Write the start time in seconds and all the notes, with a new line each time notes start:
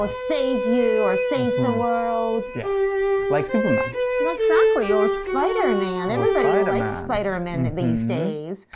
0.00 B4
2.61 G4
3.48 C5
3.94 B4
4.38 A4
4.81 G4
5.27 F#4
6.14 G4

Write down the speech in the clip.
will save you or save the world. Yes. Like Superman. Exactly. Or Spider Man. Everybody Spider-Man. likes Spider Man these days.